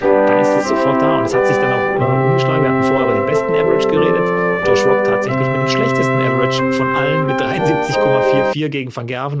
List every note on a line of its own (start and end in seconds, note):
0.00 0.67 G3
0.00 0.62 B3
0.00 0.66 D4
0.00 1.32 G4
0.62 1.28 C4
0.62 1.29 C4
0.62 1.32 E4
1.29 1.95 G3
1.29 1.97 B3
1.29 3.30 G4
1.29 1.98 D5
1.97 2.63 C3
1.97 4.61 C4
1.97 3.95 E5
2.63 2.96 C4
2.97 3.28 B3
3.28 3.61 A3
3.28 4.63 A4
3.63 3.93 G3
3.93 4.59 F3
3.93 5.27 D5
4.63 5.28 G3
4.63 5.27 B3
4.63 7.91 G4
5.27 6.59 C3
5.27 7.56 C4
5.27 6.58 E5
6.58 7.58 C4
6.58 7.24 C5
7.27 8.53 G5
7.56 7.91 A#3
7.56 7.89 D4
7.91 8.21 G#3
7.91 8.53 D#4
7.91 8.53 C5
8.21 8.53 G3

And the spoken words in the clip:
dann ist es sofort da. Und es hat sich dann auch äh, umgeschlagen. Wir hatten vorher über den besten Average geredet. Josh Rock tatsächlich mit dem schlechtesten Average von allen mit 73,44 gegen Van Gerven.